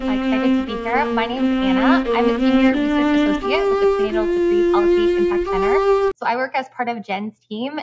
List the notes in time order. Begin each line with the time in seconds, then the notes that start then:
0.00 C4
0.67 A#3
1.38 C4
2.05 A#3
2.38 C4
2.72 D4
3.41 G4
4.10 F4
5.45 G4